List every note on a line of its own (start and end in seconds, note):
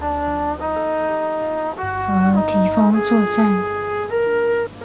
0.00 0.58 D4
0.60 1.76 D#4
1.77 2.34 F#4
2.34 2.93 D#4
2.93 4.10 G#4
4.10 4.67 A#4